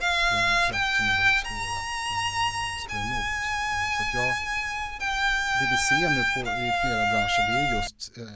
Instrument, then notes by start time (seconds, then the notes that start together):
violin
0.00 F5
0.72 G5
1.44 A#5
2.88 G#5
4.99 G5
6.45 F5